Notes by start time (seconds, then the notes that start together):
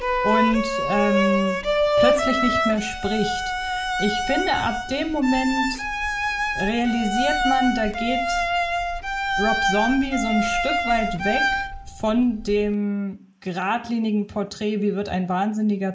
0.00 B4
0.53 C#5
1.64 D5
2.18 E5
2.77 F#5
5.21 A5
5.77 G#5
6.84 F#5
7.93 F5
9.01 G5
10.10 F5
11.18 G5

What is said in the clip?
und ähm, plötzlich nicht mehr spricht. Ich finde, ab dem Moment realisiert man, da geht Rob Zombie so ein Stück weit weg von dem geradlinigen Porträt, wie wird ein Wahnsinniger